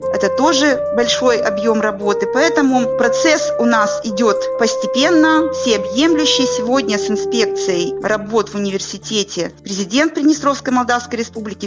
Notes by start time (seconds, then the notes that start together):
0.00 C5
0.68 D5
2.01 A#4
2.72 C5
3.36 D5
4.07 C5
6.06 B4
6.73 G4